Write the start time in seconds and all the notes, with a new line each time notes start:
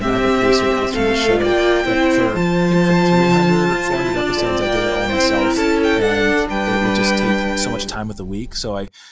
0.00 C4 G4 E5
0.93 A3 A4 F5
1.28 F4
1.39 A#3 D5 G5
1.84 C4 E4 C5
2.33 F3 F4 A5
3.70 F4
3.95 E4
4.14 D4 D5
4.44 C4
4.60 A#3 G5
5.07 C4 E4 C5
5.35 A#4
5.56 C#4 A4 A5
5.83 G5
6.00 D4 F#5
6.49 G3 B4 G5